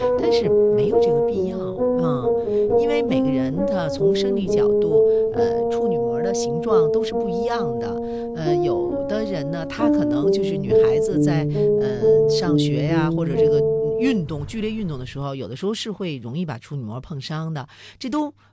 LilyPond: \new Staff \with { instrumentName = "tuba" } { \time 4/4 \tempo 4 = 135 b8 ais8 gis4 ais4 fis4 | b4 ais8 gis8 ais4 c'4 | cis'4 g4 gis4 a4 | ais2. a4 |
ais2. f'4 | cis'2 d'4 g4 | a4 d4 gis4 a4 | d4 e4 a2 | }